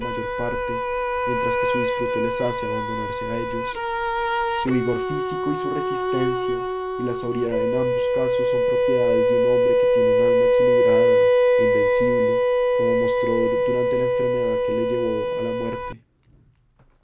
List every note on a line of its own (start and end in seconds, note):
0.00 3.74 B4
3.74 4.68 A#4
4.68 7.50 F#4
7.51 15.92 B4